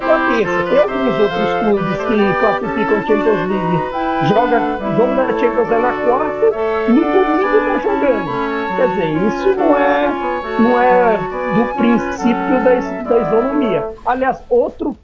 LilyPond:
<<
  \new Staff \with { instrumentName = "flute" } { \time 4/4 \tempo 4 = 138 c''4. d''8 e''4 f''4 | d''4 g''4 a''2 | ais''4 g''4 fis''4 e''4 | cis''4 d''2 e''4 |
fis''4 gis''4 a''8 gis''8 b''8 a''8~ | a''4 gis''4 fis''4 gis''4 | a''2 gis''2 | fis''4. e''8 d''4 cis''4 | }
  \new Staff \with { instrumentName = "oboe" } { \time 4/4 g'4 a'8 b'8 c''2 | b'8 c''16 b'16 d''4 a'4 d''8 c''8 | b'1 | a'2. cis''4 |
d''2 cis''2~ | cis''4. b'8 a'4 cis''4~ | cis''2 d''4 cis''8 b'8 | a'2 e'2 | }
  \new Staff \with { instrumentName = "clarinet" } { \time 4/4 e'4 f'4 g'4 a'4 | g'2~ g'8 e'8 fis'4~ | fis'4 e'4 d'4 e'4~ | e'4 fis'2 a'4~ |
a'4 d'4 e'4 cis'4 | fis'4 f'4 fis'4 f'4 | fis'2. f'4 | cis'2 b4 a4 | }
  \new Staff \with { instrumentName = "bassoon" } { \time 4/4 c'4 f4 c4 f4 | g8 a8 b4 cis'4 d'4 | dis'4 e'4 b8 a8 g4 | a4 d2 a4 |
d'4 b4 cis'4 a4 | fis4 cis'4 d'4 cis'8 b8 | a8 gis8 fis4 b4 cis'4 | fis2 gis4 a4 | }
>>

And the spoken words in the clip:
para terça. Tem alguns outros clubes que classificam Champions League, joga jogo da Champions é na quarta, no domingo tá jogando. Quer dizer, isso não é não é do princípio da, da isonomia. Aliás, outro,